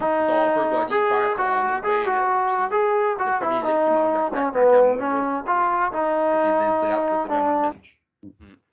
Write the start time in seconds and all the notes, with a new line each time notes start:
0.00 D#4
0.90 G#4
1.37 F#4
1.83 G#4
2.06 F#4
2.71 G#4
3.19 F#4
3.41 E4
3.63 D#4
4.33 C#4
4.52 B3
4.98 C#4
5.46 F4
5.92 D#4
7.28 D4